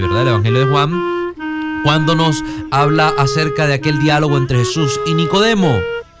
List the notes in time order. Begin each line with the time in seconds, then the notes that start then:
0.00 F4
0.44 G4
0.88 F4
1.37 D#4
2.71 G#4
3.78 D#4
4.24 F4
4.50 F#4
4.73 G#4
5.58 A#4